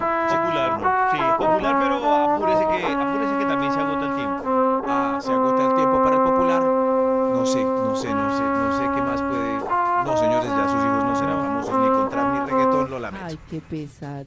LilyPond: \new Staff \with { instrumentName = "trombone" } { \time 4/4 \tempo 4 = 149 e'2 fis'4 e'8 dis'8 | cis'4 d'4 dis'4 cis'4~ | cis'2. c'4 | cis'4 c'2.~ |
c'1 | cis'1 | f'4 dis'4 cis'2~ | cis'4 c'4 cis'4 c'4 | }